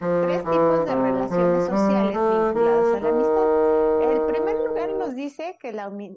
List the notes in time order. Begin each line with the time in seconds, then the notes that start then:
0.00 F3
0.44 E3
0.86 C3
1.29 F3
1.69 G3
2.12 A3
2.54 A#3
3.00 D#3